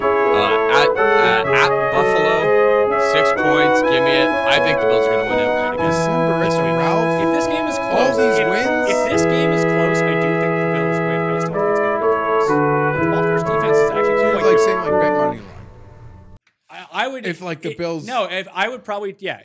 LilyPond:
<<
  \new Staff \with { instrumentName = "trumpet" } { \time 4/4 \tempo 4 = 125 cis''2 fis''4 e''8 dis''8~ | dis''2 e''4 fis''4 | gis''2 fis''2 | gis''1~ |
gis''4 fis''4. e''4.~ | e''1 | d''4 cis''4 b'2 | cis''8 d''8 e''4 cis''4 d''4 | }
  \new Staff \with { instrumentName = "horn" } { \time 4/4 gis'4 a'8 b'8 cis''2~ | cis''4 c''4 cis''4 b'4~ | b'4 cis''2 b'4~ | b'1 |
cis''2 b'2~ | b'1~ | b'4 a'2 gis'4 | a'4 b'4 a'2 | }
  \new Staff \with { instrumentName = "trombone" } { \time 4/4 e'2 a'4 gis'4 | a'4 gis'2 fis'4 | e'2. dis'4 | e'1~ |
e'2 dis'4 gis'4~ | gis'1 | e'2 fis'4 e'4~ | e'2. d'4 | }
  \new Staff \with { instrumentName = "tuba" } { \time 4/4 cis'8 b8 a4 gis8 fis8 cis4 | fis4 gis4 cis'4 dis'4 | e'8 dis'8 cis'8 b8 a4 b4 | e2. e'8 dis'8 |
cis'8 b8 a4 b4 e4~ | e1 | gis4 a4 d4 e4 | a4 gis4 a4 fis4 | }
>>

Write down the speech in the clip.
Uh, at uh, at Buffalo, six points. Give me it. I think the Bills are going to win outright again. though, december at this the week. ralph If this game is close, All these if- wins? If this game is close, I do think the Bills win. I just don't think it's going to be close. Like the Baltimore's defense is actually so you're quite like good. saying like bet money line I, I would If, like, the it- Bills- No, if I would probably yeah.